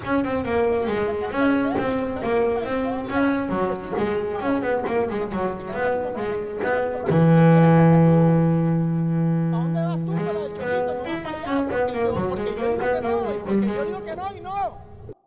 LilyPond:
\new Staff \with { instrumentName = "double bass" } { \time 4/4 \tempo 4 = 136 cis'8 c'8 ais4 gis4 cis'4 | c'4 ais4 c'4 cis'4 | fis4 gis4 cis'8 b8 ais8 gis8 | fis4 b4 gis4 b4 |
e1~ | e2. gis4 | b4 e'8 dis'8 cis'8 b8 ais8 fis8 | gis8 ais8 b8 ais8 gis8 g8 gis4 | }